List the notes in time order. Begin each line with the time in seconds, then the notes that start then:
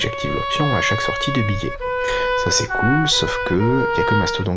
0.00 C#5
1.80 B4
2.68 F#4
3.12 B4
3.59 A#4